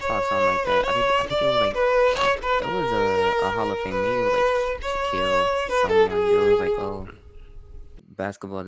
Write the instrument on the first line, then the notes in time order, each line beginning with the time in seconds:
violin
0.00 C#5
0.65 B4
0.83 C#5
1.30 D5
1.74 B4
2.15 C#5
2.42 B4
2.62 A#4
3.90 B4
4.81 C#5
5.69 B4
5.88 A4
6.10 G#4